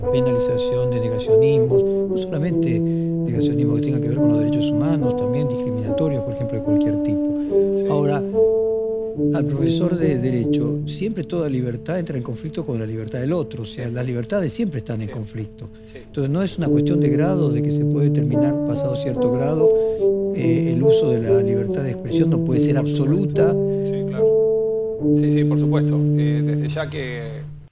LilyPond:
\new Staff \with { instrumentName = "tuba" } { \time 4/4 \tempo 4 = 72 b4. a8 g8 fis8 e4 | d4 d'4 b4 cis'4 | d'4 g4 a4 d8 e8 | fis8 d8 a2.~ |
a1 | d2 d'8 cis'8 b8 a8 | g8 e8 a8 g8 fis8 e8 d4 | g4 a4 d2 | }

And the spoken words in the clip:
penalización de negacionismos, no solamente negacionismo que tenga que ver con los derechos humanos, también discriminatorios, por ejemplo, de cualquier tipo. Ahora, al profesor de Derecho, siempre toda libertad entra en conflicto con la libertad del otro, o sea, las libertades siempre están en conflicto. Entonces, no es una cuestión de grado, de que se puede terminar pasado cierto grado, eh, el uso de la libertad de expresión no puede ser absoluta. Sí, claro. Sí, sí, por supuesto. Eh, desde ya que